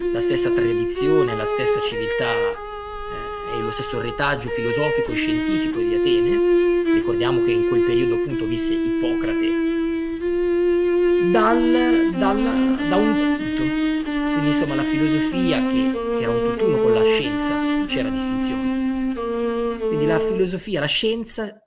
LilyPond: \new Staff \with { instrumentName = "viola" } { \time 4/4 \tempo 4 = 94 f'4. fis'8 gis'4 ais'4 | gis'2. ais'4 | dis'4 f'4.~ f'16 e'16 f'4~ | f'4 e'2. |
f'2 e'4 c'4 | d'4 dis'4 d'4 dis'4 | c'4 ais4 a4 d'4 | c'2 ais4 a4 | }